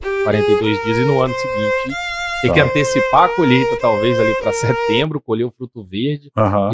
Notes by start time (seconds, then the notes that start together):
0.03 G4
0.31 G#4
0.62 A#4
1.26 C5
1.89 F5
2.54 C5
3.16 A#4
3.79 C5
4.41 A#4